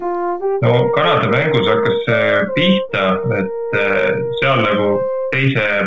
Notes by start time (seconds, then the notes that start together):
0.00 F4
0.40 G4
0.62 A#4
1.02 A4
1.25 A#4
2.07 D5
2.47 C5
2.89 A#4
4.53 C5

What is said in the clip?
no Kanada mängus hakkas pihta, et seal nagu teise